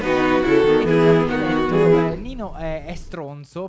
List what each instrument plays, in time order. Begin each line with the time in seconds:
0.00 cello B3, viola D#4, violin F#4 B4
0.43 cello C#3, viola E4, violin A4
0.64 cello D#3, viola B3
0.84 cello E3, violin E4 G#4
1.26 cello D#3, violin F#4
1.68 cello E3, violin G#4
1.90 violin E4